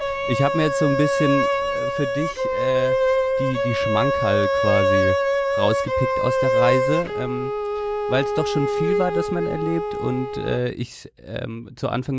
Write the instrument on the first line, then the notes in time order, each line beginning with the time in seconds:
violin
0.00 C#5
2.36 C5
3.53 C#5
5.87 C5
7.07 G#4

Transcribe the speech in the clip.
ich habe mir jetzt so ein bisschen äh, für dich äh, die die Schmankerl quasi rausgepickt aus der Reise, ähm, weil es doch schon viel war, das man erlebt und äh, ich ähm, zu Anfang